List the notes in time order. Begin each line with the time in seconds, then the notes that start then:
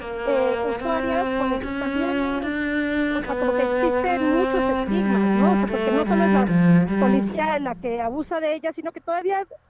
0.00 A#3
0.80 C4
1.63 C#4
2.42 D4
3.25 B3
4.06 C4
4.86 G3
5.68 A3
6.06 G3
6.48 F3
6.87 G3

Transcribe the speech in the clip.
eh, usuarias, pues también, o sea, como que existen muchos estigmas, ¿no? O sea, porque no solo es la policía la que abusa de ellas, sino que todavía